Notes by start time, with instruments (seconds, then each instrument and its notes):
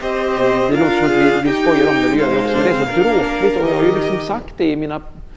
0.00 cello C4, viola G4, violin C5 D#5
0.70 cello D4, viola F4, violin A#4 F5
1.08 violin G#4
1.43 viola D#4, cello D#4, violin G4 G5
2.11 cello G#3
2.17 violin C5 F5
2.52 viola D4
2.70 viola C4
2.86 cello A#3, viola D4, violin A#4
3.60 cello D#3, viola G4, violin D#5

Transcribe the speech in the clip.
det låter som att vi, vi skojar om det, det gör vi också, men det är så dråpligt och jag har ju liksom sagt det i mina,